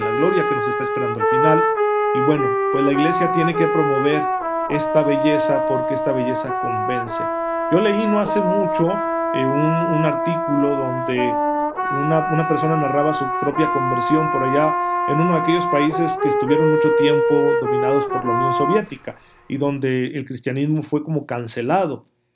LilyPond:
\new Staff \with { instrumentName = "trombone" } { \time 4/4 \tempo 4 = 102 gis'2 a'4 gis'4 | g'4 fis'4 gis'4 fis'8 e'8 | dis'2. fis'4 | e'2 dis'4 e'4~ |
e'2. d'4 | fis'2. f'4~ | f'2. fis'8 gis'8 | ais'2 gis'8. fis'16 f'4 | }